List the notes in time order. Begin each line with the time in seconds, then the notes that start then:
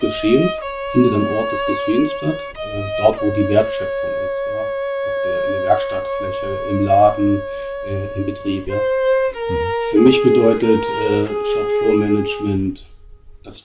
0.00 D#5
0.60 C#5
2.55 D#5
3.17 C#5
8.68 C5
9.33 A#4
9.95 G#4
10.61 A#4
11.26 G#4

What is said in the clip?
Geschehens. findet am Ort des Geschehens statt, äh, dort wo die Wertschöpfung ist, ja, auf der, in der Werkstattfläche, im Laden, äh, im Betrieb, ja. Mhm. Für mich bedeutet äh, Shopfloor Management, dass ich